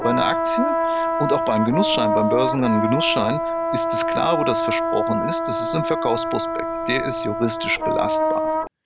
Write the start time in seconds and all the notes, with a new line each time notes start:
0.00 E4
1.70 D#4
2.58 E4
7.79 D#4